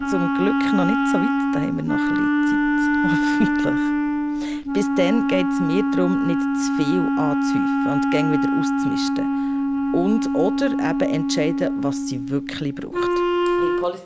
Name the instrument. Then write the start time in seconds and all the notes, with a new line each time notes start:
clarinet
0.00 C#4
1.85 D4
4.62 C#4
12.92 F4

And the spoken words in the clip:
zum Glück noch nicht so weit. Da haben wir noch ein bisschen Zeit. Hoffentlich. Bis dann geht es mir darum, nicht zu viel anzuhäufen und gäng wieder auszumisten. Und oder eben entscheiden, was sie wirklich braucht. In Polis